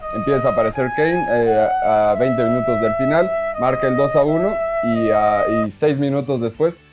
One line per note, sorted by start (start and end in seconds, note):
0.00 0.71 D#5
0.73 1.43 G#5
1.44 2.13 F#5
2.13 3.53 E5
3.53 4.24 D#5
4.27 4.94 E5
4.94 5.65 D#5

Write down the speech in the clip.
empieza a aparecer Kane eh, a 20 minutos del final, marca el 2 a 1 y, a, 6 minutos después